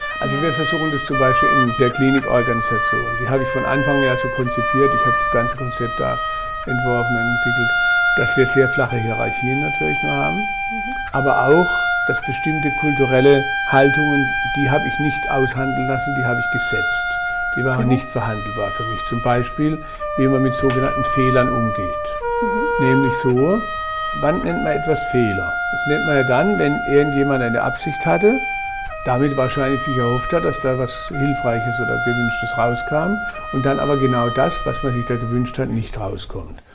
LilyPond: \new Staff \with { instrumentName = "oboe" } { \time 4/4 \tempo 4 = 54 dis''4 d''8 dis''16 f''16 d''4 c''4 | d''4 dis''4 f''2 | g''2 f''4 g''4~ | g''2 f''2 |
dis''2 d''2 | ais'4 dis''4 f''2~ | f''4 g''4 dis''2 | f''2 dis''2 | }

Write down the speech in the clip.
Also ja. wir versuchen das zum Beispiel in der Klinikorganisation. Die habe ich von Anfang ja so konzipiert. Ich habe das ganze Konzept da entworfen und entwickelt, dass wir sehr flache Hierarchien natürlich nur haben, mhm. aber auch, dass bestimmte kulturelle Haltungen, die habe ich nicht aushandeln lassen, die habe ich gesetzt. Die waren mhm. nicht verhandelbar für mich. Zum Beispiel, wie man mit sogenannten Fehlern umgeht. Nämlich so, wann nennt man etwas Fehler? Das nennt man ja dann, wenn irgendjemand eine Absicht hatte, damit wahrscheinlich sich erhofft hat, dass da was Hilfreiches oder Gewünschtes rauskam und dann aber genau das, was man sich da gewünscht hat, nicht rauskommt.